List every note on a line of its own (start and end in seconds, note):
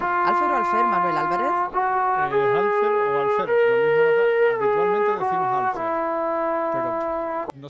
0.00 1.71 F4
1.73 2.30 F#4
2.30 3.46 G#4
3.46 4.59 A#4
4.59 5.17 G#4
5.19 5.75 F#4
5.75 7.48 E4